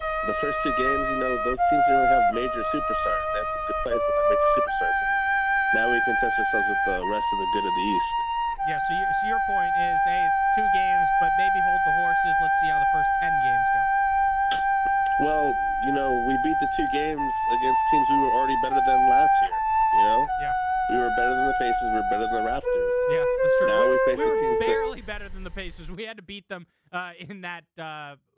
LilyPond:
\new Staff \with { instrumentName = "flute" } { \time 4/4 \tempo 4 = 77 dis''2 f''4 dis''4~ | dis''4 d''4 g''2~ | g''4 ais''2 g''4~ | g''1~ |
g''1~ | g''2 a''2 | g''4 a''4 fis''2~ | fis''4 b'4 c''4 a'4 | }